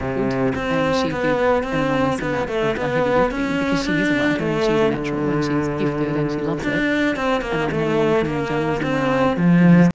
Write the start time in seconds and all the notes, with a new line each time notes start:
0.00 C3
0.55 C4
1.11 B3
1.63 C4
2.21 B3
2.48 A3
2.76 B3
3.31 C#4
3.85 D4
4.39 A3
4.93 D3
6.63 D4
7.16 C4
7.41 A#3
7.71 A3
8.25 A#3
8.82 C4
9.36 F3